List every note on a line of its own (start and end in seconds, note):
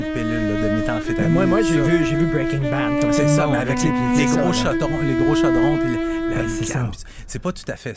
0.00 1.03 D#4
1.05 2.61 E4
2.61 3.65 D4
3.65 4.69 B3
4.70 6.77 E4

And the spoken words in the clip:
de pilules, là, de méthamphétamine. Moi, j'ai vu, Breaking Bad comme C'est ça, mais avec les, gros ça, chaudrons, les gros chaudrons, puis la, Ben, c'est pas tout à fait